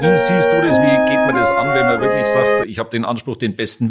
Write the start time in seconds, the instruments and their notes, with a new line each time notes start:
0.00 tuba A#3, trombone A#4, horn C#5, trumpet G5
0.64 tuba C4, trombone D#4, horn D#5, trumpet G#5
1.31 tuba C#4, trombone F4, horn C#5, trumpet F5
1.64 trombone F#4
1.98 tuba G#3, trombone G#4, horn C5, trumpet D#5